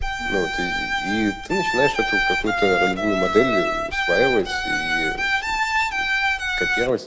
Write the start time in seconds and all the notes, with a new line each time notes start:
0.01 G5
1.49 A5
1.94 G5
2.46 F5
2.96 E5
3.90 G5
4.45 F#5
5.17 G5
5.41 A5
5.91 G5
6.38 F#5